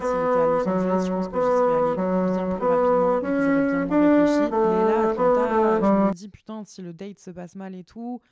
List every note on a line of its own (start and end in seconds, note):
0.00 0.65 B3
0.65 1.29 F#3
1.32 1.96 B3
1.96 2.59 F#3
2.59 3.21 B3
3.21 3.86 C#4
3.89 4.50 D4
4.50 5.14 A3
5.16 5.48 B3
5.48 5.80 A3
5.80 6.12 G3